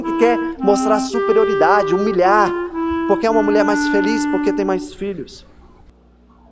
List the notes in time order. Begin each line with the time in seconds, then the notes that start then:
0.00 E4
0.56 C4
1.10 G4
2.19 F4
2.70 E4
3.28 D4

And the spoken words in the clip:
que quer mostrar superioridade, humilhar, porque é uma mulher mais feliz, porque tem mais filhos.